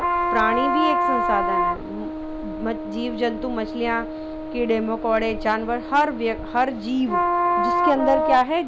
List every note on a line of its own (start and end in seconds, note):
0.00 1.76 F4
1.76 7.06 D#4
7.06 7.95 F4
7.95 8.39 D#4